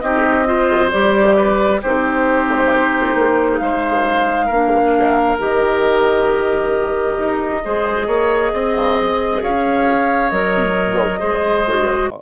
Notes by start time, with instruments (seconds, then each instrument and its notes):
0.00 bassoon C4, clarinet D#4, oboe G4, flute D#5
0.44 clarinet F4, oboe C5
0.90 bassoon G3, clarinet G4, flute D5
1.36 oboe B4
1.81 bassoon C4, clarinet D#4, oboe G4, flute C5
3.14 bassoon A#3
3.57 bassoon G#3, oboe C5, flute F5
4.46 bassoon A#3, clarinet D4, oboe A#4
5.38 bassoon D#3, clarinet G4, flute D#5
7.18 bassoon D#4
7.64 bassoon G#3, clarinet G#4, oboe C5
8.06 bassoon A#3, oboe C#5
8.52 bassoon C4, oboe D#5
9.42 bassoon C#4, oboe C#5, flute F5
10.29 bassoon F#3, clarinet A#4, flute D#5
11.19 bassoon G#3, clarinet G#4, oboe C5
11.67 clarinet F#4